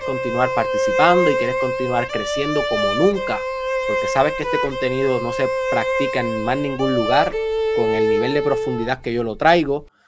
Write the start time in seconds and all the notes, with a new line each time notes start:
0.00 C5
2.09 D5
3.15 C5
4.42 B4
4.70 C5
6.78 D5
7.32 A4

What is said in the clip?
continuar participando y quieres continuar creciendo como nunca porque sabes que este contenido no se practica en más ningún lugar con el nivel de profundidad que yo lo traigo,